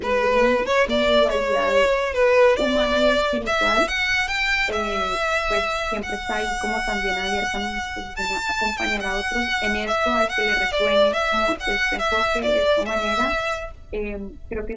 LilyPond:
\new Staff \with { instrumentName = "violin" } { \time 4/4 \tempo 4 = 140 b'4. cis''8 d''4 cis''4~ | cis''4 b'4 d''2 | e''4 fis''4 g''4 e''4~ | e''2 fis''2~ |
fis''2. a''4~ | a''8 g''8 fis''2 e''4 | fis''4 d''4 e''4 fis''4 | e''4 d''4 e''2 | }